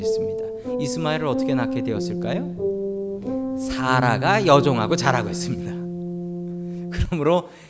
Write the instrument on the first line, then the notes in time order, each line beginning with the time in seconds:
tuba
0.00 A3
0.64 B3
1.31 C4
1.93 F3
2.57 G3
3.24 C4
3.86 C3
4.52 F3